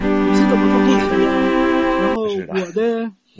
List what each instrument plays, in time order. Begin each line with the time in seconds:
0.00 cello G3, viola B3, violin D4 G4
1.09 viola C4, cello C4, violin E4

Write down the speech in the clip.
你是怎么做后期的，然后我的。